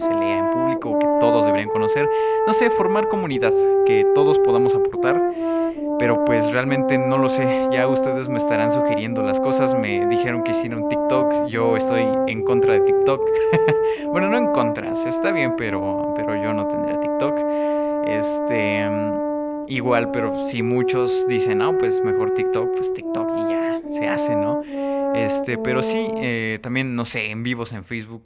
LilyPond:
\new Staff \with { instrumentName = "horn" } { \time 4/4 \tempo 4 = 73 e'4 d'4 a'2 | g'2 f'8 e'8 d'4 | c'2 d'4 c'4 | f'8 e'8 d'4 c'4 g'4 |
a'4 d'4 e'4 d'4~ | d'1 | cis'4 fis'2. | e'4 d'4 cis'4 a4 | }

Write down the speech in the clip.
se lea en público, que todos deberían conocer. No sé, formar comunidad, que todos podamos aportar. Pero pues realmente no lo sé. Ya ustedes me estarán sugiriendo las cosas. Me dijeron que hicieron TikTok. Yo estoy en contra de TikTok. bueno, no en contra. Está bien, pero, pero yo no tendría TikTok. Este, igual, pero si muchos dicen, no, pues mejor TikTok, pues TikTok y ya se hace, ¿no? Este, pero sí, eh, también, no sé, en vivos en Facebook.